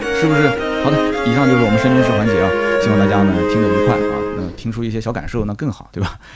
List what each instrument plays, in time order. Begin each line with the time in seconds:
0.00 cello A#3 C#4, clarinet A#4, violin F#5
0.29 violin F5
0.58 cello C4 D#4, violin D#5
0.82 clarinet G#4
1.11 cello C#4, violin F5
1.39 clarinet A#4
1.66 cello A3 C4, clarinet C5
1.96 violin D#5
2.22 cello A#3 F4, clarinet A#4, violin C#5
2.51 cello G#3
2.79 cello G3 D#4
3.32 cello G#3, clarinet G#4, violin C5